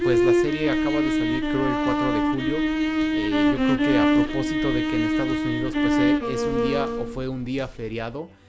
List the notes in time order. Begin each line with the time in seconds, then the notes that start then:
0.00 F4
0.46 D#4
1.42 D4
2.37 D#4
3.31 D4
3.56 C4
3.78 D4
4.29 D#4
5.73 D4
6.20 A#3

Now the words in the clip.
pues la serie acaba de salir creo el 4 de julio. Eh, yo creo que a propósito de que en Estados Unidos pues e, es un día o fue un día feriado,